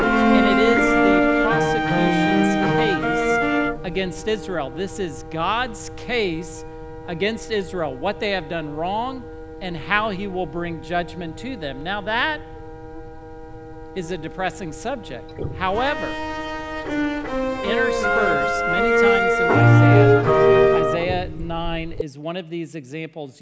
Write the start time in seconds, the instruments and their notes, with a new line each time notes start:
0.00 double bass A3, viola C4 C5, trumpet F5
0.76 double bass A#3, viola D4 A#4
1.49 double bass D#3, viola D#4, trumpet G5
1.89 double bass F3
2.27 double bass G3
2.65 double bass D#3
3.01 double bass A#3, trumpet F5
3.40 viola D4
3.74 double bass D#3, viola D#4, trumpet G5
15.73 double bass D#4
16.87 double bass D4
17.26 double bass C4, viola C5
17.64 double bass A#3
18.00 double bass G#3, trumpet F5
18.75 double bass A#3, viola A#4
19.52 double bass A#2, viola D4
19.89 viola G#4
20.23 double bass D#3, viola A#3 G4, trumpet D#5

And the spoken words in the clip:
and it is the prosecution's case against Israel. This is God's case against Israel, what they have done wrong, and how he will bring judgment to them. Now, that is a depressing subject. However, interspersed many times in Isaiah, and Isaiah 9 is one of these examples.